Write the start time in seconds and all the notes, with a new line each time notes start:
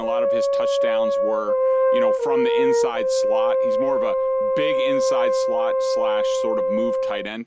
0.00 C#5
1.45 C5
2.18 A#4
2.93 C5